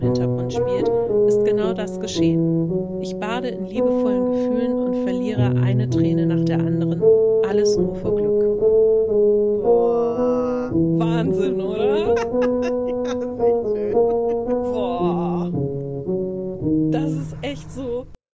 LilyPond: \new Staff \with { instrumentName = "tuba" } { \time 4/4 \tempo 4 = 112 b,4 b8 ais8 gis4 fis4 | e4 fis2 b4~ | b2 b,4 e4~ | e4 a4 gis8 fis8 gis4 |
a4 gis4 ais4 b4 | e4 fis4 gis8 ais8 b4~ | b4 ais8 gis8 ais4 b4 | f4 cis4 fis4 dis4 | }